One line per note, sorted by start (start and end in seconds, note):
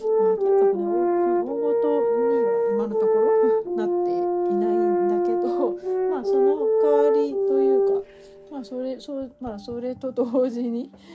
0.00 0.37 A4
0.37 0.73 G4
0.73 1.46 F4
1.47 2.90 A#4
2.90 3.64 A4
3.65 5.82 F4
5.82 6.19 F#4
6.22 6.56 G4
6.56 7.29 A4
7.31 8.04 G4